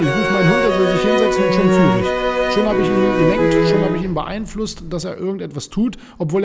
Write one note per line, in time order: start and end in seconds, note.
0.00 0.68 A#3
0.00 2.67 F#4
0.00 1.01 C#5
0.00 0.68 F#5
0.68 1.35 B3
0.68 1.34 D#5
1.01 1.67 B4
1.35 2.02 F#3
1.35 2.02 C#5
1.67 1.99 A#4
1.99 2.69 B3
1.99 2.66 B4
1.99 2.69 D#5
2.69 3.35 B2
2.69 3.37 D#4
2.69 3.36 F#4
2.69 4.02 B4
3.36 4.03 E3
3.36 3.67 E4
3.36 4.02 G#4
3.67 4.00 D#4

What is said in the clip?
Ich rufe meinen Hund, der soll sich hinsetzen und schon führe ich. Schon habe ich ihn gelenkt, schon habe ich ihn beeinflusst, dass er irgendetwas tut, obwohl